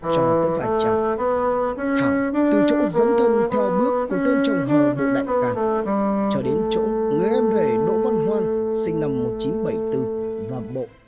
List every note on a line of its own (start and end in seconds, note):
0.02 0.60 E3
0.60 1.17 A3
1.17 1.75 B3
1.76 2.32 C#4
2.32 2.90 D4
2.93 3.49 A#3
3.49 4.07 B3
4.09 4.67 C#4
4.67 4.95 D4
4.95 5.24 C#4
5.26 5.54 B3
5.54 5.83 A3
5.84 6.40 G3
6.40 10.75 A3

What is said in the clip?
cho tới vài trăm. Thảo từ chỗ dấn thân theo bước của tên chồng hờ bộ đại ca cho đến chỗ người em rể Đỗ Văn Hoan sinh năm 1974 và bộ